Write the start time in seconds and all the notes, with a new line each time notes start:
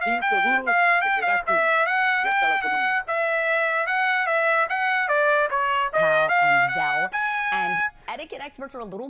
0.00 F5
0.21 G5
0.66 F5
1.01 G5
1.21 F5
1.46 E5
1.86 F#5
2.25 G5
2.61 F#5
3.07 E5
3.86 F#5
4.26 E5
4.69 F#5
5.08 D5
5.50 C#5
5.93 D#5
6.28 F5
6.68 F#5
7.11 G#5